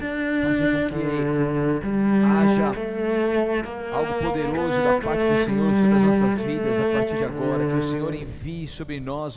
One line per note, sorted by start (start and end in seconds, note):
0.00 0.90 D4
0.90 1.81 D3
1.82 2.73 G3
2.75 3.64 A3
3.64 4.55 A#3
4.56 5.01 B3
5.01 5.46 A3
5.46 6.37 G3
6.37 7.28 A3
7.29 8.20 D3